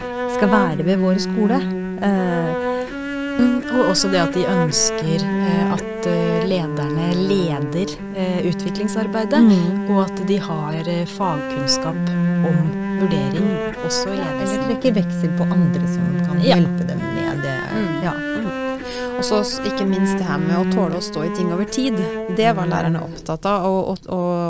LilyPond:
\new Staff \with { instrumentName = "cello" } { \time 4/4 \tempo 4 = 83 b4 fis2 b4 | cis'4 d'8 cis'8 b8 a8 g4 | a4 d2 g4~ | g2.~ g8 c'8~ |
c'8 f4 g4 a8 b8 c'8~ | c'8 f2. e'8 | f'8 e'8 d'8 c'8 b4 c'8 g8 | fis4 gis4 a4 e4 | }